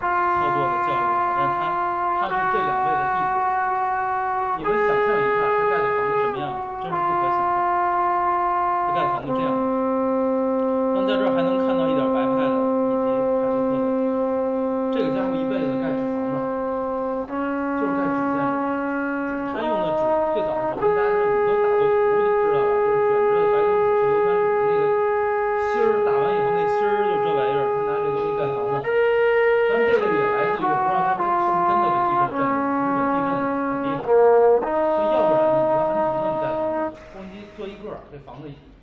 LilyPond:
\new Staff \with { instrumentName = "trombone" } { \time 4/4 \tempo 4 = 52 f'2 fis'2 | gis'4. fis'8 f'2 | c'1~ | c'2. cis'4~ |
cis'4 dis'4 gis'2~ | gis'1~ | gis'4 ais'4 gis'8 fis'8 f'4 | cis'4. ais8 dis'2 | }